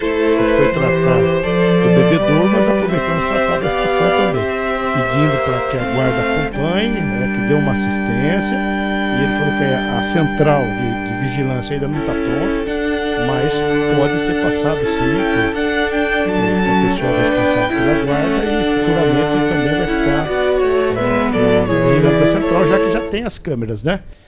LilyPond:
<<
  \new Staff \with { instrumentName = "violin" } { \time 4/4 \tempo 4 = 83 c''2 d''2 | e''4 f''4 e''2 | f''4 g''2.~ | g''1~ |
g''4. fis''2~ fis''8~ | fis''8 a''8 g''8 fis''8 g''8 a''4 g''8~ | g''4 fis''2.~ | fis''4 e''8 d''8 cis''8 d''8 cis''4 | }
  \new Staff \with { instrumentName = "violin" } { \time 4/4 a'8 b'8 c''2 b'4 | c''4 d''4 c''2~ | c''4 ais'2.~ | ais'1~ |
ais'8 a'2.~ a'8~ | a'2.~ a'8 b'8~ | b'8 a'2.~ a'8 | d''8 cis''8 b'8 a'8 gis'4 a'4 | }
  \new Staff \with { instrumentName = "viola" } { \time 4/4 e'4 g'4 a'4 g'4~ | g'1 | c'4 d'2.~ | d'1~ |
d'8 e'4 d'2~ d'8~ | d'8 e'4 d'4. cis'8 d'8~ | d'8 e'8 cis'8 d'2 e'8 | fis'4 b4 e'2 | }
  \new Staff \with { instrumentName = "cello" } { \time 4/4 a4 e4 f4 g4 | c'4 b4 c'4 ais4 | a4 g2.~ | g1~ |
g8 cis'4 d'4 d4 d'8~ | d'8 cis'4 d'4 fis4 a8 | b8 cis'8 a8 d'8 d4 d'8 cis'8 | b8 a8 gis8 fis8 e4 a4 | }
>>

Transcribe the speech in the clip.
A gente foi tratar do bebedouro, mas aproveitamos tratar da estação também, pedindo para que a guarda acompanhe, é, que dê uma assistência e ele falou que a central de, de vigilância ainda não está pronta, mas pode ser passado sim para a pessoa responsável pela guarda e futuramente também vai ficar é, na, na, vigilância da central, já que já tem as câmeras, né?